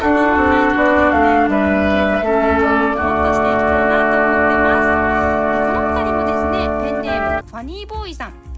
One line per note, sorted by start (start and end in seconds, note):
0.00 2.22 D4
0.00 0.36 D4
0.00 1.48 F#4
0.00 0.74 A4
0.36 0.73 C4
0.75 1.11 B3
0.75 1.11 D5
1.11 1.48 A3
1.11 1.48 F5
1.48 2.21 G3
1.48 2.25 B4
1.48 2.60 E5
2.21 2.95 A3
2.21 2.97 C#4
2.21 2.96 A4
2.61 7.03 D5
2.96 7.41 D3
2.96 7.41 A3
2.96 7.04 F#4
7.03 7.41 G4
7.03 7.40 E5